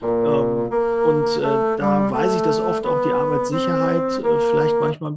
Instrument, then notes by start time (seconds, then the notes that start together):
bassoon
0.01 A#2
0.70 A#3
1.42 A3
1.80 G3
2.11 A3
2.82 B3
3.51 C4
4.23 A#3